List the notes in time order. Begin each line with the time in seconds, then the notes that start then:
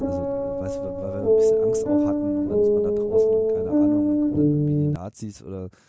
0.00 C#4
1.23 A3
1.85 D4
2.48 G#3
3.10 A3
3.69 D4
4.34 D3